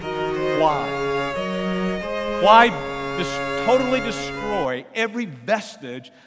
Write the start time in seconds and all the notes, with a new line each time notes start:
0.00 D#3 F#4 A#4 D#5
0.34 C5
0.65 C#3 G#4 C#5 F5
1.34 F#3 A#4 D#5
2.00 G#3 G#4 C5
2.65 C#3 C#5 F5
4.35 B4